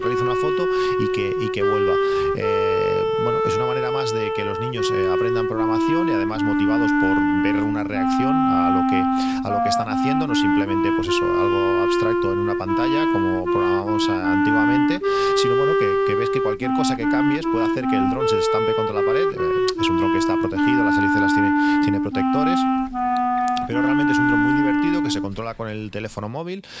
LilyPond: \new Staff \with { instrumentName = "clarinet" } { \time 4/4 \tempo 4 = 76 fis'2 g'4 a'4~ | a'2 fis'4 e'4 | d'2 c'2 | ais8 c'8 d'8 e'8 f'2 |
e'4 f'8 e'8 d'4 g'4~ | g'4 c'8 d'8 e'8 c'8 a'4 | g'8 fis'8 e'4 d'2 | c'4 b4 d'2 | }